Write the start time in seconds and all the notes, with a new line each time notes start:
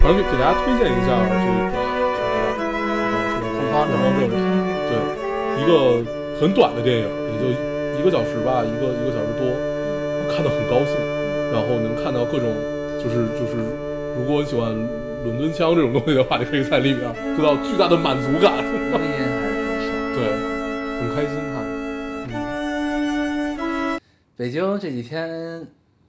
0.00 B3 F#4 B4 D5
0.84 F#3 C#5
1.29 A#4
1.70 B3 B4 D5
2.18 A3
2.54 G#3 E4 E5
3.41 A3 A4 C#5
3.85 G3
4.27 F#3 F#4 D5
4.75 D3
5.13 A3 G4 C#5
5.57 E4
5.98 D3 F#4
6.04 D5
16.30 D4
17.13 A3 C#4 E5
22.29 D4 F#5
23.56 C#4 E4 E5